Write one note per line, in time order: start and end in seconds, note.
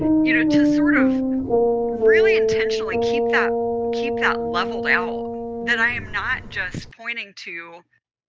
0.00 0.46 D#4
0.46 0.95 D4
0.95 1.44 C4
1.49 1.99 A#3
1.99 2.92 A3
2.92 5.87 A#3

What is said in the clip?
you know to sort of really intentionally keep that keep that leveled out that i am Mhm. not just pointing to